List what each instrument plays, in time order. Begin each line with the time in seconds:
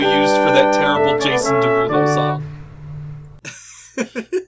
0.00 tuba G3, trombone D4, horn B4, trumpet G5
0.95 tuba A3, horn A4, trumpet E5
1.18 trombone C#4, trumpet D5
1.29 trombone B3
1.41 trombone C#4, trumpet E5
1.88 tuba D3, trombone F#4, trumpet D5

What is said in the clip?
used for that terrible Jason Derulo song.